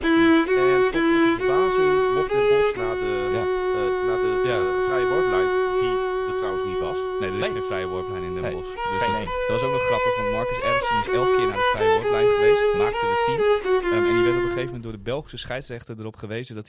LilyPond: \new Staff \with { instrumentName = "violin" } { \time 4/4 \tempo 4 = 130 e'4 fis'4 e'4 fis'4~ | fis'4 gis'4 fis'2~ | fis'1~ | fis'1~ |
fis'2. ais'4 | b'2. cis''8 ais'8 | fis'4 b'8 a'8 gis'2 | ais'4 gis'8 fis'8 f'2 | }